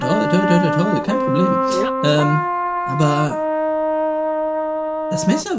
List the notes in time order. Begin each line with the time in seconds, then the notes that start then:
0.00 D4
1.08 C4
2.19 F4
3.28 D#4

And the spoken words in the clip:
toll, toll, toll, toll, toll, kein Problem. Ja. Ähm, aber das Messer,